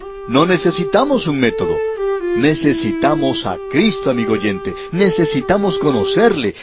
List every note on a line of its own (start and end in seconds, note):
0.00 1.47 G4
1.47 1.96 A4
1.96 2.20 G4
2.20 2.44 F4
2.45 3.44 E4
3.44 4.92 G4
4.93 5.40 A4
5.40 6.38 G4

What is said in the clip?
No necesitamos un método. Necesitamos a Cristo, amigo oyente. Necesitamos conocerle.